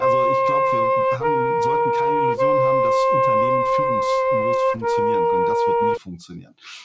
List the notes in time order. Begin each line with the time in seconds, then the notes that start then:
0.00 C5
1.19 A#4
2.37 C5
4.81 A#4